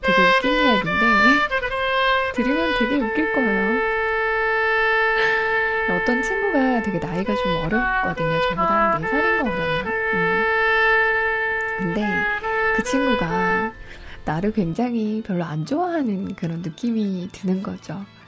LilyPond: \new Staff \with { instrumentName = "oboe" } { \time 4/4 \tempo 4 = 140 c''4 b'4 d''4. c''16 b'16 | c''4. b'4. a'4~ | a'1~ | a'1~ |
a'4 b'4 fis'4 b'4 | e'4 a'4 b'4 a'4~ | a'1 | gis'4 a'4 b'4 a'4 | }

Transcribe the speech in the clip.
되게 웃긴 이야기인데, 들으면 되게 웃길 거예요. 어떤 친구가 되게 나이가 좀 어렸거든요. 저보다 한 4살인가 어렸나? 음. 근데 그 친구가 나를 굉장히 별로 안 좋아하는 그런 느낌이 드는 거죠.